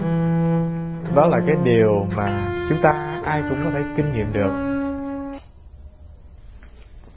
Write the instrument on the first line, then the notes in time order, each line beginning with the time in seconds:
double bass
0.00 E3
1.08 F3
2.16 F4
3.24 D4
4.31 C#4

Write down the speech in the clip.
Đó là cái điều mà chúng ta ai cũng có thể kinh nghiệm được.